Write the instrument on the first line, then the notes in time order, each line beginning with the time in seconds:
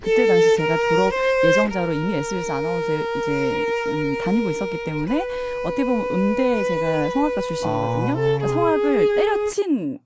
violin
0.04 A4
0.57 A#4
1.11 C5
1.69 A#4
5.07 B4
8.14 A4
8.40 G#4